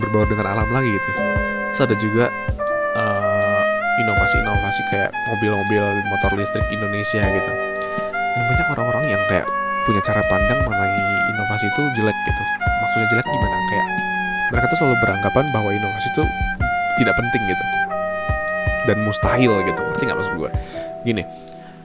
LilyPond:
\new Staff \with { instrumentName = "trumpet" } { \time 4/4 \tempo 4 = 94 c''1 | d''4 dis''4 f''4 g''4 | gis''4. g''8 dis''2~ | dis''8. f''4 dis''4 cis''4 dis''16~ |
dis''8. f''4 fis''4 gis''4 f''16~ | f''8. ais''4 gis''4 f''4 g''16~ | g''2 f''4 g''4 | dis''2~ dis''8 c''8 ais'4 | }